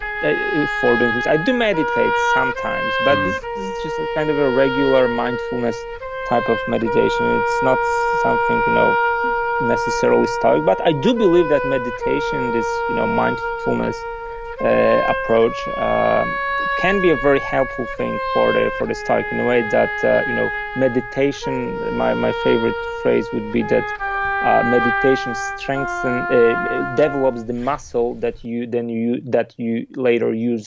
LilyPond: \new Staff \with { instrumentName = "oboe" } { \time 4/4 \tempo 4 = 70 gis'2 ais'4 c''4 | ais'2. c''4 | ais'1~ | ais'4 b'4 ais'2~ |
ais'4 c''4 cis''2~ | cis''4 c''4 gis'2~ | gis'4 ais'2~ ais'8 gis'8 | g'2 f'2 | }